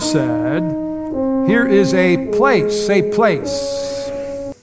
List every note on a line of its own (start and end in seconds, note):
0.01 1.13 D#4
1.13 2.25 C4
2.25 3.39 G#3
3.41 4.52 C#4